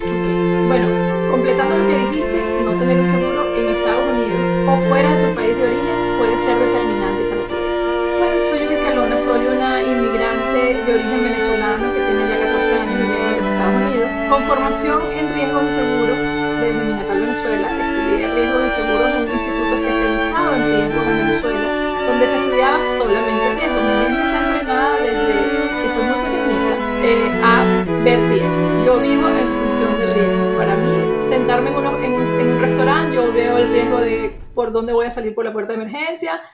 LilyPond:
<<
  \new Staff \with { instrumentName = "violin" } { \time 4/4 \tempo 4 = 56 c''2. d''4 | c''4 ais'2 d''4~ | d''4 e''4 fis''4 g''4 | fis''8 e''4. fis''2 |
a''4 g''4 a''8 g''8 fis''8 g''8 | a''4 b''8 a''8 g''4 fis''4~ | fis''4 e''4 b'4 cis''4~ | cis''4 b'2 a'4 | }
  \new Staff \with { instrumentName = "violin" } { \time 4/4 a'4. ais'8 c''4. ais'8~ | ais'8 a'8 f'2 ais'4 | g'2 a'4 g'8 a'8 | b'4 a'2.~ |
a'4 d''4 cis''4 a'4 | d''4. cis''8 d''8 e''8 a'4 | b'4. a'8 gis'8 fis'8 e'4 | fis'2 e'2 | }
  \new Staff \with { instrumentName = "viola" } { \time 4/4 f'4 g'4 f'2~ | f'8 dis'8 d'2 f'4 | d'4 c'2 d'4~ | d'4 cis'4 d'2~ |
d'8 e'4 d'8 e'4 d'8 e'8 | fis'2 e'4 d'4~ | d'8 cis'8 b4 e'8 d'8 cis'8 b8 | a2 gis4 cis'4 | }
  \new Staff \with { instrumentName = "cello" } { \time 4/4 f4. g8 a8 f8 ais4 | f4 ais,2 ais4 | b4 c'4 a4 b4 | g16 a16 g8 a4 d2 |
d'8 cis'8 ais4 a4 d4 | d'8 cis'8 b8 a8 b8 cis'8 d'8 cis'8 | b8 a8 gis8 fis8 e4 a8 gis8 | fis8 e8 d4 e4 a,4 | }
>>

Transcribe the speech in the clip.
Ok, bueno, Completando lo que dijiste, no tener un seguro en Estados Unidos o fuera de tu país de origen puede ser determinante para tu éxito. Bueno, soy Yubi Escalona, soy una inmigrante de origen venezolano que tiene ya 14 años viviendo en los Estados Unidos, con formación en riesgos y seguros. Desde mi natal Venezuela estudié riesgos y seguros en un instituto especializado en riesgos en Venezuela, donde se estudiaba solamente riesgos. Mi mente está entrenada desde que soy muy pequeñita eh, a ver riesgos. Yo vivo en función de riesgo. Para mí, sentarme en, un, restaurante, yo veo el riesgo de por dónde voy a salir por la puerta de emergencia.